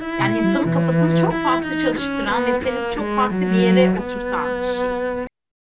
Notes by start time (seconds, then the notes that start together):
0.00 E4
0.64 E3
1.30 E4
1.62 D#4
1.97 C#4
2.27 B3
2.63 A#3
2.98 G#3
3.30 F#3
3.97 B3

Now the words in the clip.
Yani insanın kafasını çok farklı çalıştıran ve seni çok farklı bir yere oturtan bir şey.